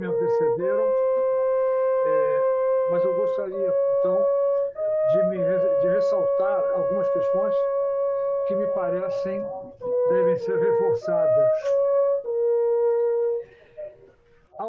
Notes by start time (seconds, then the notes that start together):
0.00 A#4
0.59 C5
3.50 C#5
4.75 D#5
5.35 C#5
9.80 B4
10.40 A#4
11.01 D#5
11.61 C#5
12.24 A#4